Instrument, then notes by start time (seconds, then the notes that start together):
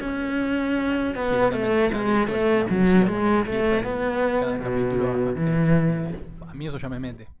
cello
0.00 C#4
1.15 B3
1.52 A3
1.93 G#3
2.27 A3
2.70 F#3
3.07 G#3
3.46 A3
3.83 B3
4.59 B2
5.35 E3